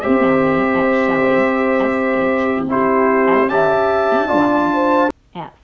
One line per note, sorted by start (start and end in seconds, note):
0.00 3.48 C4
0.00 2.66 G4
0.00 2.66 C5
0.00 2.64 E5
2.68 3.49 E4
2.68 3.51 G4
2.68 3.49 C5
3.48 4.29 C#4
3.48 4.28 G4
3.48 4.28 E5
3.48 5.10 A5
4.28 5.10 D4
4.28 5.09 F4
4.28 4.68 D5
4.72 5.10 C5